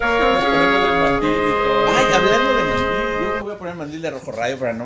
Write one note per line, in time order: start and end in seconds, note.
0.00 0.20 A#3
0.00 0.38 A#4
0.00 1.21 C#5
0.00 1.19 F5
0.20 0.40 C4
0.41 0.81 C#4
0.41 3.42 G#4
0.82 1.21 C#3
1.19 3.42 G#3
1.19 3.42 C5
1.19 3.41 D#5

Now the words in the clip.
Nos ponemos el mandil y Sí. todo. Ay, hablando de mandil, yo me voy a poner mandil de rojo rayo para no